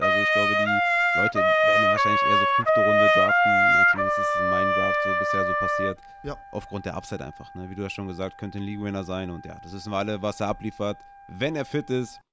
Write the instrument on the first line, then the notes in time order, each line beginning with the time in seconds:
trumpet
0.01 D#5
0.66 F5
1.35 D#5
1.96 C#5
2.65 D#5
3.28 F5
3.97 D5
5.95 G5